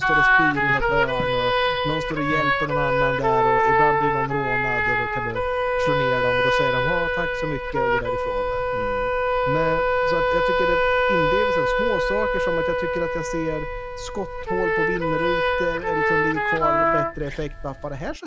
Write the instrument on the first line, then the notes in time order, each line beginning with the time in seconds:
oboe
0.00 F#4
0.54 G#4
0.80 A#4
1.06 B4
2.15 C#5
2.69 B4
3.22 A4
4.28 G#4
5.34 B4
7.74 A#4
8.04 B4
14.46 A4
15.00 B4
15.83 A4
16.34 G#4
16.59 E4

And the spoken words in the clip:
står och spyr i något hörn och någon står och hjälper någon annan där och ibland blir någon rånad och då kan du slå ner dem och då säger de "Ja, tack så mycket och går därifrån. Mm. Men, så att jag tycker det inlevelsen, små saker som att jag tycker att jag ser skotthål på vindrutor eh, liksom ligger kvar på bättre effekt. Bara, var det här så